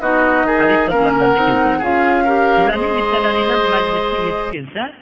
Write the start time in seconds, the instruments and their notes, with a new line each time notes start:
0.00 bassoon B3, clarinet D#4, oboe F#4, flute D#5
0.44 bassoon D#3, oboe G#4
0.88 bassoon A#3, clarinet C#4, oboe A#4, flute F5
1.17 flute F#5
1.35 bassoon C4, clarinet D#4
1.78 bassoon C#4, clarinet F4, oboe G#4, flute F5
2.24 clarinet G4, oboe A#4
2.70 bassoon G#3, clarinet G#4, oboe C5, flute D#5